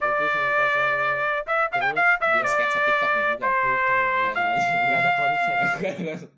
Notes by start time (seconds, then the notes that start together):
0.00 D5
1.46 E5
1.72 F5
1.81 G5
1.95 F5
2.21 E5
2.43 D5
3.41 C5
4.34 F5